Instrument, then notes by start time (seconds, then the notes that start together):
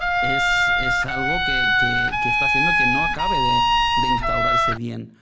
oboe
0.00 F5
1.07 F#5
2.11 G#5
3.18 A#5
4.22 E5